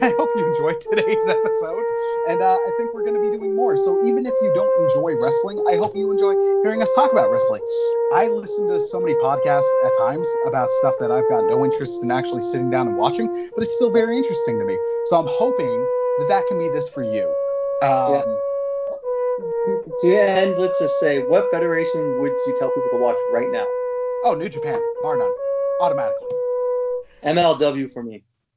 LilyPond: \new Staff \with { instrumentName = "horn" } { \time 4/4 \tempo 4 = 71 ais'4 a'4 ais'4. gis'8 | g'4 c''4 ais'8 gis'8 g'4 | c''4 ais'4 gis'8 ais'8 c''4 | ais'8 c''8 a'4 f'2 |
ais'2 b'2 | cis''2~ cis''8 b'8 ais'8 b'8 | cis''4 b'2.~ | b'4 ais'8 b'8 cis''4 b'4 | }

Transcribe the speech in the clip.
I hope you enjoyed today's episode. And uh, i think we're going to be doing more. So even if you don't enjoy wrestling i hope you enjoy hearing us talk about wrestling. I listen to so many podcasts at times about stuff that i've got no interest in actually sitting down and watching but it's still very interesting to me. So I'm hoping that that can be this for you. Um, To end, let's just say, what federation would you tell people to watch right now? Oh, New Japan, bar none, automatically. MLW for me.